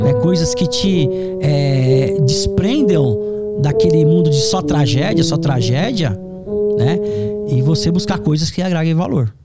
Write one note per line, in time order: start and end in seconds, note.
0.00 0.89 B3
0.93 1.85 F#3
1.85 2.75 G3
2.75 3.68 G#3
3.71 4.61 A3
4.61 5.07 D3
5.09 5.55 E3
5.57 6.46 F#3
6.46 8.30 G#3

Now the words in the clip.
uhum. né? Coisas que te é, desprendam daquele mundo de só tragédia, só tragédia, né? Uhum. E você buscar coisas que agreguem valor.